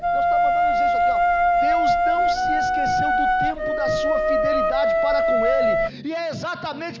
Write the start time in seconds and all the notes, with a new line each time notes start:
0.00 F5
2.34 F#5
3.55 D#5
4.71 E5